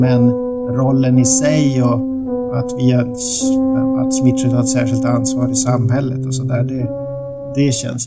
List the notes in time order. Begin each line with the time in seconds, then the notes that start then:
0.00 B3
1.13 C4
2.25 B3
3.40 C4
5.66 C3
6.80 C#4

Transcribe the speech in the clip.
men, rollen i sig och att vi har, att smittskydd har ett särskilt ansvar i samhället och så där, det, det känns